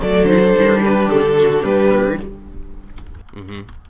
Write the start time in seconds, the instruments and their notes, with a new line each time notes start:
0.00 cello F#3, viola A3, violin A4 D5
0.25 viola D4, violin C5
0.58 cello G3
0.81 violin G4 B4
1.09 cello D3, violin A4
1.38 violin F#4
1.62 cello G3, violin G4 B4